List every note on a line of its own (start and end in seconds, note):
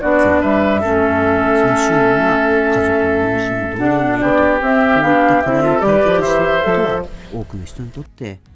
0.00 0.43 B3
0.00 0.82 D4
0.00 0.41 F#4
0.00 0.41 D5
0.41 0.84 G3
0.41 0.80 B4
0.41 3.77 E5
0.80 3.78 A3
0.80 3.78 C#4
0.80 4.17 A4
3.78 4.60 D4
3.78 4.19 D4
3.78 4.16 F#5
4.16 4.61 B3
4.16 5.63 G4
4.16 4.57 D5
4.61 5.02 C4
4.61 5.02 E5
5.02 5.43 B3
5.02 5.43 D4
5.02 5.41 F5
5.41 5.81 C4
5.41 5.61 E4
5.41 5.80 E5
5.61 5.80 F4
5.61 5.85 A4
5.80 6.01 G3
5.80 6.61 G4
5.80 6.20 D5
5.87 6.21 B4
6.06 6.23 F3
6.20 6.64 E3
6.20 7.02 C5
6.20 7.02 E5
6.61 7.06 F3
6.61 7.02 A4